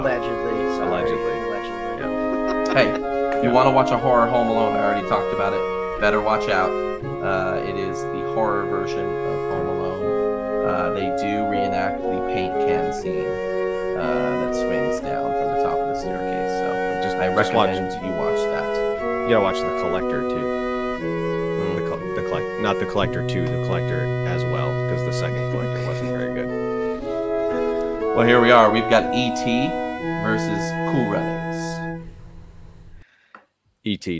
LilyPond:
<<
  \new Staff \with { instrumentName = "flute" } { \time 4/4 \tempo 4 = 60 cis''2 dis''4 f''4 | fis''8 f''8 dis''2 cis''4~ | cis''2 dis''4 f''4 | fis''4 cis''4 dis''4 f''4 |
fis''2 e''2 | dis''4 cis''2 dis''4~ | dis''2. e''4 | fis''2 gis''2 | }
  \new Staff \with { instrumentName = "viola" } { \time 4/4 gis'4 ais'4 gis'2 | cis''2 c''4 gis'4~ | gis'1 | fis'8 gis'8 ais'4 b'8 ais'8 gis'4 |
ais'2 b'4 cis''4 | b'2 ais'4 b'4~ | b'2~ b'8 a'8 gis'4 | cis''4 b'2. | }
  \new Staff \with { instrumentName = "horn" } { \time 4/4 f'2 dis'4 cis'8 dis'8 | cis'4 ais'4 gis'8 fis'8 f'4~ | f'2 c'4 cis'4~ | cis'4 fis'2 cis'4~ |
cis'2 gis'4 fis'4~ | fis'4 gis'4 fis'2~ | fis'2. e'4~ | e'4 dis'4 e'2 | }
  \new Staff \with { instrumentName = "tuba" } { \time 4/4 cis'8 c'8 ais4 c'4 cis'8 c'8 | ais8 gis8 fis4 gis4 cis4~ | cis2 gis4 cis'8 b8 | ais8 gis8 fis4 b4 cis'4 |
fis2 gis4 ais4 | b4 e4 fis4 b,4~ | b,2 b4 cis'8 b8 | a4 b4 e2 | }
>>